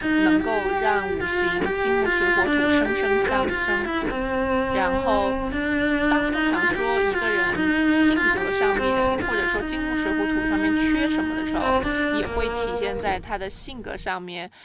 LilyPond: \new Staff \with { instrumentName = "cello" } { \time 4/4 \tempo 4 = 147 dis'4 g'2 f'4 | g'4 f'4 d'4 g'4 | c'8 f'4 e'8 c'2~ | c'4. d'2 dis'8 |
f'8 g'4 f'4 dis'4. | f'8 g'4 c'4 f'4 dis'8~ | dis'1~ | dis'8 c'8 d'4 ais2 | }